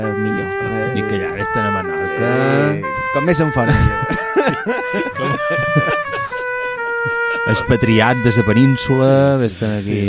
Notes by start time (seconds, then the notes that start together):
0.02 G4
1.38 A4
1.83 G4
2.82 C5
3.26 A4
4.67 B4
5.14 C#5
5.37 D5
6.03 C#5
6.30 B4
6.77 A#4
7.66 B4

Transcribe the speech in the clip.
millor. Eh, I que allà estan a Menorca... eh, com més en fora millor. expatriat de la península, sí, estan aquí...